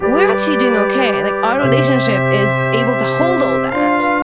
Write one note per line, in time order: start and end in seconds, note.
0.00 1.56 G3
0.00 3.71 G4
0.00 1.59 B4
0.00 1.57 D5
1.57 3.18 C3
1.57 3.98 C5
1.57 3.70 E5
3.18 3.71 C4
3.70 4.22 D4
3.70 4.22 F4
3.70 4.22 F5
3.98 4.22 B4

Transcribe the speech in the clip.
We're actually doing okay. Like our relationship is able to hold all that